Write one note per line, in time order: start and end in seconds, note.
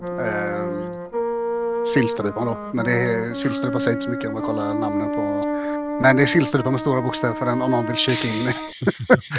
0.00 1.09 F3
1.11 2.19 A#3
2.19 2.73 G#3
2.76 3.28 F#3
3.28 4.36 C#4
4.36 6.54 D4
6.54 8.72 D#4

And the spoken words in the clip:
Eh, Sillstrypan då. Men det säger inte så mycket om man kollar namnen på. Men det är Sillstrypan med stora bokstäver för den om någon vill kika in